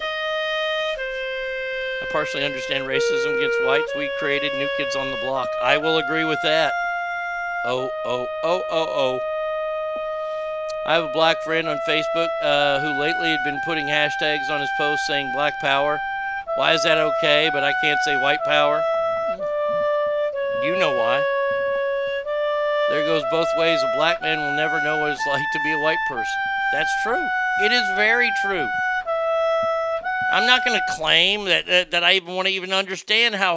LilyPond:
\new Staff \with { instrumentName = "clarinet" } { \time 4/4 \tempo 4 = 62 dis''4 c''2 ais'4 | cis''4. dis''8 f''2 | dis''1 | e''4 fis''4 g''2~ |
g''4 e''4 fis''4 e''4 | d''4 cis''2 d''4 | e''4 fis''4 a''4 g''4 | fis''4 g''8 fis''8 e''4 fis''4 | }